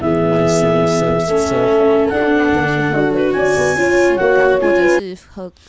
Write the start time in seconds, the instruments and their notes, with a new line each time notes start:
0.00 tuba E3, viola B3, horn G#4, clarinet E5
1.26 tuba A3, viola C#4, horn A4
2.08 tuba D4, viola D4, clarinet F#5
2.51 tuba D3
2.92 tuba D4, viola F#4
3.13 clarinet B4
3.32 tuba C#4, horn D5, clarinet G#5
3.57 tuba B3
3.75 tuba C#4, viola F4, horn C#5
4.16 tuba A#3, viola F#4, clarinet F#5
4.60 tuba C#4, viola F4, clarinet G#5
4.81 horn B4